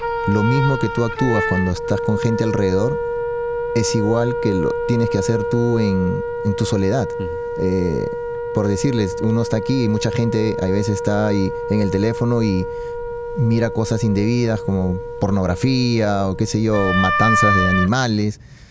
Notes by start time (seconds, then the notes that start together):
0.00 A#4
1.16 A4
1.73 A#4
16.72 D5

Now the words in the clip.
lo mismo que tú actúas cuando estás con gente alrededor, es igual que lo tienes que hacer tú en, tu soledad. Eh, por decirles, uno está aquí y mucha gente a veces está ahí en el teléfono y mira cosas indebidas como pornografía o qué sé yo, matanzas de animales